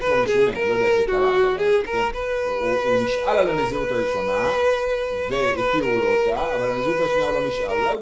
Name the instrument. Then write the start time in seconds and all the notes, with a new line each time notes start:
violin
0.00 B4
0.26 G#4
0.54 A#4
1.07 F#4
1.57 G#4
1.86 A#4
2.13 B4
3.45 A#4
3.72 B4
5.30 C#5
5.56 B4
5.81 A#4
6.36 B4
7.68 A#4